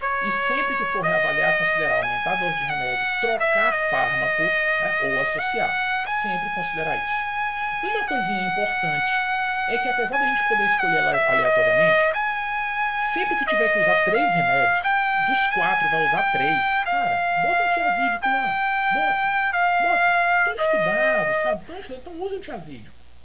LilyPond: \new Staff \with { instrumentName = "trumpet" } { \time 4/4 \tempo 4 = 89 cis''4. dis''4. gis''4 | fis''4 e''8 dis''2~ dis''8 | fis''4 gis''2. | fis''2. gis''4 |
fis''8 e''8 dis''4 gis''2 | dis''4 f''4 g''4 gis''4 | g''4 f''2 g''4~ | g''4 f''4. dis''4. | }